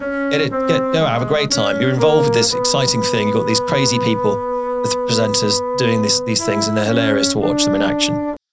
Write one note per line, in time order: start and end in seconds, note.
0.00 0.48 C#4
0.51 0.99 C4
0.99 1.49 G#3
1.49 1.97 C#4
1.97 2.48 A#3
2.49 6.37 B3
6.38 6.85 E4
6.85 7.35 C#4
7.40 8.37 D4